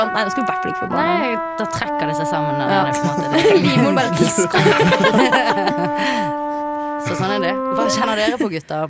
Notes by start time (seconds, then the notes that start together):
0.02 F#4
0.90 E4
1.83 D4
3.63 E4
4.56 D4
7.25 C4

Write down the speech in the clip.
sånn Nei, nå skal vi i hvert fall ikke på barna. Nei, da trekker det seg sammen. Ja. det. Livmoren bare Så sånn er det. Hva kjenner dere på, gutter?